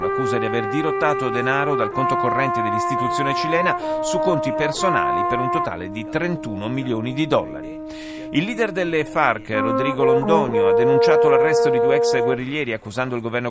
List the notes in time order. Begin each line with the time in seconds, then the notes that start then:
0.00 G4
1.91 F4
3.80 D#4
4.76 F4
5.71 D#4
9.51 C4
9.96 A#3
10.23 G#3
10.48 A#3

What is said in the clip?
l'accusa di aver dirottato denaro dal conto corrente dell'istituzione cilena su conti personali per un totale di 31 milioni di dollari. Il leader delle FARC, Rodrigo Londonio, ha denunciato l'arresto di due ex guerriglieri accusando il governo